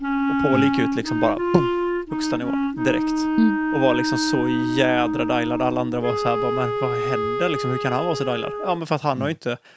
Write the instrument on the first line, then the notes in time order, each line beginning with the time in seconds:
clarinet
0.00 C#4
1.02 D#4
1.35 F4
2.07 D#4
2.39 C#4
2.73 D#4
6.00 G#4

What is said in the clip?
Och Paul Mm. gick ut liksom bara, boom, högsta nivån, direkt. Mm. Och var liksom så jädra dialad. Alla andra var så här bara, men vad händer liksom? Hur kan han vara så dialad? Ja, men för att han har ju inte,